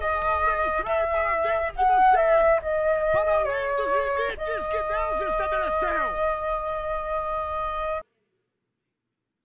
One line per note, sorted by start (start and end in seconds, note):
0.00 0.85 D#5
0.85 1.72 E5
1.75 2.16 F#5
2.16 2.59 E5
2.62 3.44 D#5
3.44 4.31 C#5
4.37 8.02 D#5